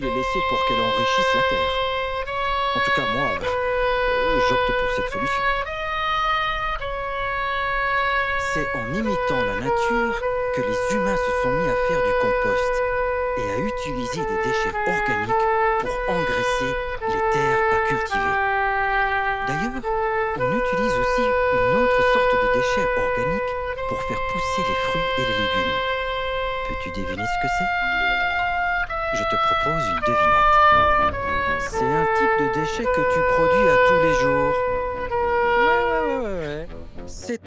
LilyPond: \new Staff \with { instrumentName = "oboe" } { \time 4/4 \tempo 4 = 53 c''2 cis''4 b'4~ | b'8 cis''8 dis''4 cis''2 | b'8 ais'8 b'2.~ | b'8 a'8 gis'8 a'8 b'4 a'4 |
g'4. a'8 b'2~ | b'4 c''2. | f''4. e''4 d''4 cis''8 | a'4 b'2 ais'4 | }